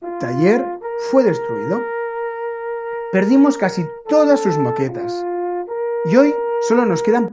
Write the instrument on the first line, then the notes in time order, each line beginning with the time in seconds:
horn
0.02 F4
0.81 A#4
4.05 A4
4.87 F4
5.67 A#4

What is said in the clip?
taller fue destruido. Perdimos casi todas sus maquetas. Y hoy solo nos quedan